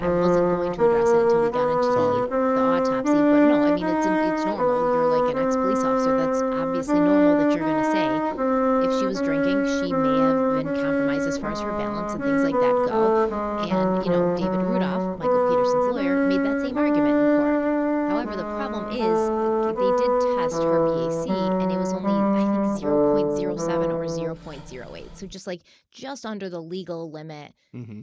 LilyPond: \new Staff \with { instrumentName = "bassoon" } { \time 4/4 \tempo 4 = 79 f4 ais4 b4 c'4 | d'4 dis'4 b4 c'4~ | c'4 d'4 dis'4 c'4 | cis'4 c'4 cis'4 gis4 |
cis'8 b8 a8 gis8 fis8 f8 fis4 | b4 cis'4 d'2 | gis4 a4 b4 e4 | fis4 g4 d4 e4 | }